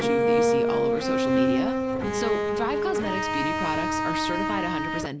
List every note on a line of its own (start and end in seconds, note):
0.00 0.99 A#3
0.99 2.01 C4
2.02 3.01 G#3
3.01 5.04 D#4